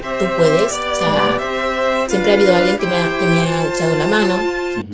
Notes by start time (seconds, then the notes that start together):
0.00 C4 G4 C5 E5
0.69 B3 D5
1.38 C4 C5 E5
2.07 D4 F4 B4 F5
2.77 E4 G4 C5 G5
3.46 F4 A5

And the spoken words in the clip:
tú puedes. O sea, siempre ha habido alguien que me ha, que me ha echado la mano,